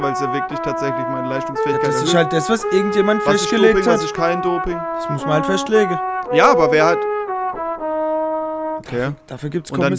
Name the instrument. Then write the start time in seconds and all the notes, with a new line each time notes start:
trombone
0.00 F#4
0.50 E4
1.54 A4
2.06 F#4
2.60 G#4
4.15 F#4
4.68 E4
5.19 C#4
5.73 F#4
6.26 B3
6.78 G#4
7.27 F#4
7.55 E4
7.79 D#4